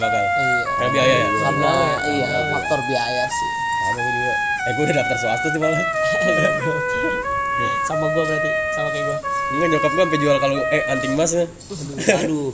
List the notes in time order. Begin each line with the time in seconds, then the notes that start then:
0.00 F5
0.65 C#5
1.97 F#5
2.63 G#5
3.30 A#5
3.97 G#5
4.58 F#5
5.61 E5
5.93 D#5
6.60 B4
7.23 C#5
7.91 D#5
9.22 C#5
10.53 D#5